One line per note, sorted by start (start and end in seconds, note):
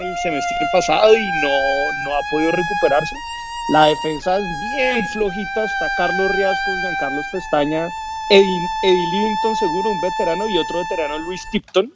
0.00 1.05 F5
1.05 2.10 G5
2.10 3.14 G#5
3.14 4.20 A#5
4.22 5.27 G#5
5.27 7.34 G5
7.34 11.55 A5